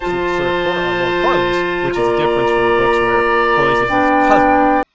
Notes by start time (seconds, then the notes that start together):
0.00 F3 F4 C5 A5
1.92 A#3 D5 A#5
3.89 B3 D4 G5